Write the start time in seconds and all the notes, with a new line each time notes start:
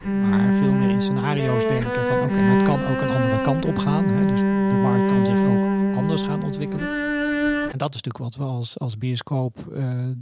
0.03 G3
1.37 A3
1.84 B3
2.28 G3
2.73 C4
3.64 G3
6.78 D4